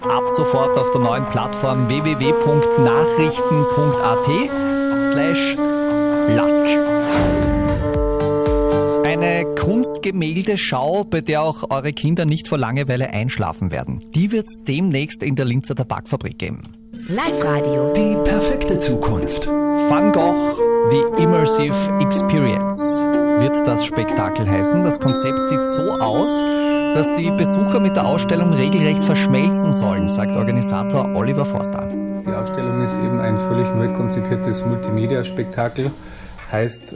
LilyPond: \new Staff \with { instrumentName = "bassoon" } { \time 4/4 \tempo 4 = 54 b4 gis4 ais4 b4 | cis'4 d'2 d4~ | d4 a2.~ | a2.~ a8 d8~ |
d4. d'4 ais8 a8 g8~ | g8 d'4 dis'8 d'8 c'4 d'8~ | d'8 g2.~ g8~ | g4 fis2. | }